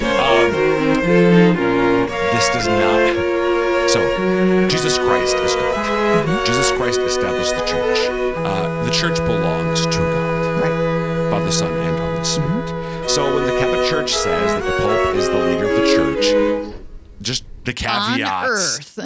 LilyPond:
<<
  \new Staff \with { instrumentName = "violin" } { \time 4/4 \tempo 4 = 115 cis''4 c''2 ais'4 | f''2 cis''2~ | cis''4 dis''2 e''4 | fis''4 dis''2. |
e''1~ | e''1~ | e''4 dis''2 e''4 | fis''8 e''8 dis''4 cis''4 b'4 | }
  \new Staff \with { instrumentName = "violin" } { \time 4/4 c''8 ais'4. a'4 f'4 | cis''4 c''4 ais'2~ | ais'4 b'2. | cis''4 b'2.~ |
b'1~ | b'1~ | b'1 | cis''4 gis'2. | }
  \new Staff \with { instrumentName = "viola" } { \time 4/4 cis'8 f'8 fis'8 c'8 f'8 dis'8 cis'4 | ais'4 f'2. | fis'2. gis'4 | fis'2~ fis'8 gis'8 a'8 fis'8 |
gis'1~ | gis'1~ | gis'4 fis'2 gis'4 | fis'2 e'4 dis'4 | }
  \new Staff \with { instrumentName = "cello" } { \time 4/4 ais4 dis4 f4 ais,4 | ais4 a4 ais2 | fis4 b4 ais4 gis4 | ais4 b2. |
e1~ | e1~ | e4 b2 ais8 gis8 | ais4 c'4 cis'4 gis4 | }
>>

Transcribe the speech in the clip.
Um, this does not. So, Jesus Christ is God. Mhm. Jesus Christ established the church. Uh, the church belongs to God. right. Father, Son, and Holy Spirit. So when the Catholic Church says that the Pope is the leader of the church, just the caveats.